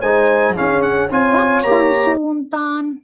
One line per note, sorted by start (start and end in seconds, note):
0.00 0.55 G#3
0.00 0.55 D#4
0.00 0.54 C5
0.00 0.54 G#5
0.55 1.09 C#4
0.55 1.10 C#4
0.55 1.09 G#4
0.55 0.82 F5
0.82 1.09 F#5
1.09 1.64 C4
1.09 1.65 F4
1.09 2.17 C#5
1.09 1.62 G#5
1.62 2.17 A#3
1.62 2.17 G4
1.62 2.16 A#5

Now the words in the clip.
ää, Saksan suuntaan.